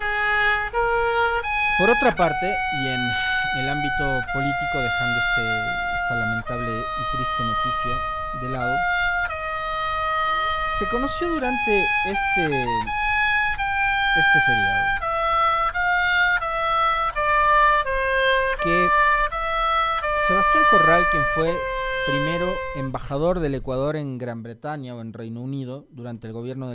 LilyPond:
\new Staff \with { instrumentName = "oboe" } { \time 4/4 \tempo 4 = 84 gis'4 ais'4 gis''4 fis''4~ | fis''2 f''2~ | f''4 dis''2. | f''4 dis''2. |
gis''4 g''8 gis''16 ais''16 gis''4 g''4~ | g''4 e''4 f''4 e''4 | d''4 c''4 d''4 e''4 | d''2 c''2 | }